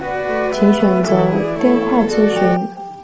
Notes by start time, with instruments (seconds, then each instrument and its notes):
0.00 double bass B3, cello F#4, violin B4, flute D5
0.28 double bass A3
0.51 double bass G#3, cello B3, flute E5
0.79 double bass F#3
1.04 double bass E3, cello E4, violin A4
1.29 violin G#4, flute D5
1.55 double bass A3, violin A4, flute C#5
2.06 double bass G#3, cello F#4, flute D5
2.33 double bass F#3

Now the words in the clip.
请选择电话咨询